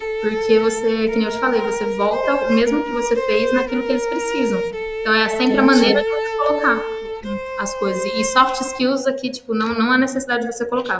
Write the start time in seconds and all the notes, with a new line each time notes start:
0.00 A4
1.06 A#4
2.11 C5
2.65 A#4
3.15 C5
3.67 A#4
4.72 A4
7.23 C5